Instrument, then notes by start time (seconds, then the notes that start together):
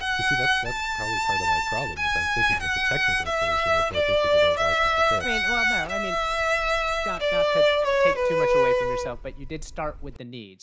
violin
0.00 F#5
0.65 A5
1.96 G#5
2.59 F#5
3.25 E5
3.94 D5
4.57 E5
5.20 F#5
5.88 E5
7.20 D5
7.84 C#5
8.15 B4